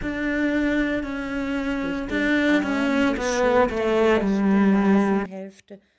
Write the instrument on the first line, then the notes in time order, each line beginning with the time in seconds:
cello
0.01 D4
1.02 C#4
2.10 D4
2.63 C#4
3.16 B3
3.69 A3
4.21 G3